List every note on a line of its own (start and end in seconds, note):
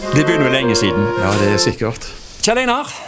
0.00 0.23 G#3
0.00 0.57 F#4
0.00 0.85 C5
0.00 0.57 D#5
0.23 0.52 A3
0.57 0.83 A#3
0.57 1.74 F4
0.57 1.14 C#5
0.83 1.12 A#2
0.83 1.43 A#4
1.14 1.75 F3
1.14 1.72 C5
1.44 1.73 A4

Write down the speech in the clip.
Det begynner vel lenge siden. Ja, det er sikkert. Kjell Einar,